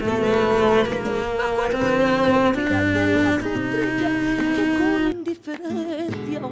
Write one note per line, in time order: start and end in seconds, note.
0.00 0.85 A3
0.85 1.71 A#3
1.71 2.54 C4
2.54 3.40 D4
3.40 5.11 D#4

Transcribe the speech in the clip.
querer. Bajo el volón, mirar de las estrellas que con indiferencia